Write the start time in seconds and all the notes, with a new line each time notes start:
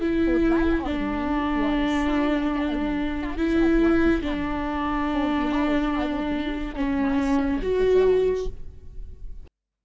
0.00 E4
0.85 D4
3.37 E4
4.21 D4
6.76 C#4
7.62 F#4